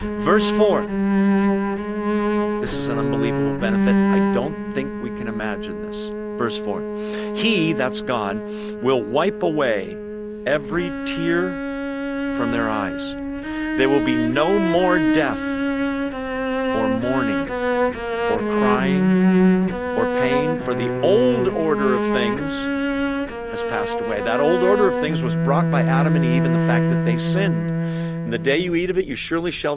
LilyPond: \new Staff \with { instrumentName = "cello" } { \time 4/4 \tempo 4 = 67 gis4 g4 gis4 cis4 | g4 gis2.~ | gis1 | cis'2. dis'4 |
e'8 dis'8 cis'4 c'4 cis'8 b8 | ais8 gis8 fis4 b4 b,4 | gis4 cis'4 ais4 b4 | e1 | }